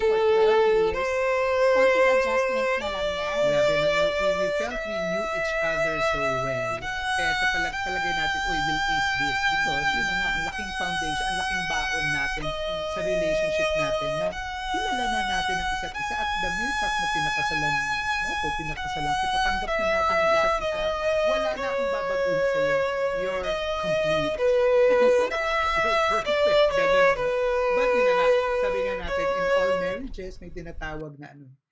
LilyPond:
\new Staff \with { instrumentName = "violin" } { \time 4/4 \tempo 4 = 64 a'4 c''2 d''4~ | d''4 e''2~ e''16 fis''8.~ | fis''16 g''2. fis''8.~ | fis''4~ fis''16 dis''2 fis''8.~ |
fis''4 gis''2. | fis''4 e''4 dis''4 cis''4~ | cis''4 dis''4 b'4 e''4 | d''8 cis''8 b'2 cis''4 | }